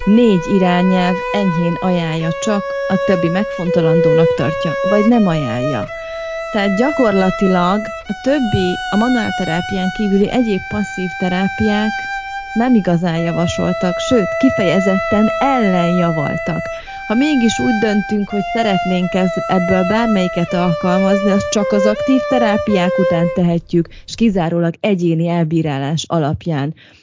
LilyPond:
\new Staff \with { instrumentName = "violin" } { \time 4/4 \tempo 4 = 82 b'2. cis''4~ | cis''4 b'4 cis''4 dis''4 | e''2. fis''4~ | fis''2 g''2~ |
g''2 e''2~ | e''2. g''4~ | g''4 f''4 e''2 | d''4. c''8 d''4 c''4 | }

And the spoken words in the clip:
Négy irányelv enyhén ajánlja csak, a többi megfontolandónak tartja, vagy nem ajánlja. Tehát gyakorlatilag a többi, a manuálterápián kívüli egyéb passzív terápiák nem igazán javasoltak, sőt, kifejezetten ellenjavaltak. Ha mégis úgy döntünk, hogy szeretnénk ez, ebből bármelyiket alkalmazni, azt csak az aktív terápiák után tehetjük, és kizárólag egyéni elbírálás alapján.